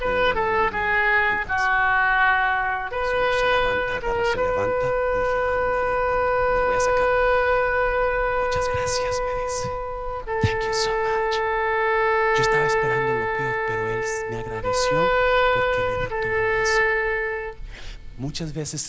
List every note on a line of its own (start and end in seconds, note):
0.00 0.34 B4
0.34 0.71 A4
0.72 1.45 G#4
1.48 2.91 F#4
2.91 4.00 B4
4.02 4.36 A#4
4.36 10.21 B4
10.26 14.63 A4
14.63 16.09 B4
16.09 17.56 A4